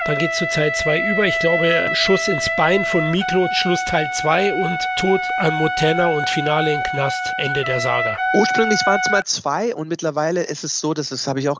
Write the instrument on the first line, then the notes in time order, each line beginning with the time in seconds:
trumpet
0.00 E5
3.20 F#5
7.62 E5
8.17 F#5